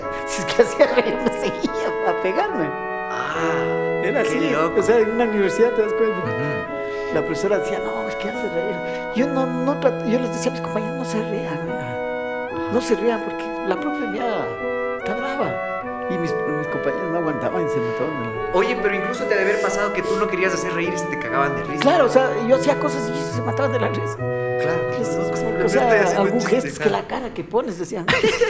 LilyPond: <<
  \new Staff \with { instrumentName = "trumpet" } { \time 4/4 \tempo 4 = 72 cis''4 gis'4 cis''4 dis''4 | e''2 b'4 cis''8 dis''8 | e''4 fis''2 gis''4~ | gis''2 fis''4 gis''4~ |
gis''8 fis''8 e''4 fis''8 e''8 d''4~ | d''4 cis''4. d''8 e''4 | cis''4 d''4 cis''8 b'4. | cis''4 dis''4 e''2 | }
  \new Staff \with { instrumentName = "horn" } { \time 4/4 gis'2 a'2 | gis'4 e'4 gis'8 b'8 a'4 | gis'4 cis''4 b'2~ | b'1~ |
b'4 ais'8 b'8 cis''4 b'4~ | b'4 a'2 b'4 | a'4. gis'8 a'4 gis'4 | a'8 gis'8 fis'4 gis'2 | }
  \new Staff \with { instrumentName = "trombone" } { \time 4/4 e'4 dis'4 e'4 fis'4 | b4 cis'4 e'2~ | e'2 dis'4 e'4~ | e'2 dis'4 e'4~ |
e'8 fis'8 g'4 fis'2 | e'2 fis'4 e'4~ | e'4 d'8 e'8 fis'4 e'4~ | e'4 b2. | }
  \new Staff \with { instrumentName = "tuba" } { \time 4/4 cis'4 b4 a4 fis4 | e4 a4 gis4 a8 b8 | cis'8 b8 a4 b4 e4~ | e2 b4 e'4~ |
e'8 d'8 cis'8 b8 ais8 fis8 b8 a8 | gis4 a4 gis8 fis8 gis4 | a8 cis'8 fis8 e8 d4 e4 | a,4 b,4 e2 | }
>>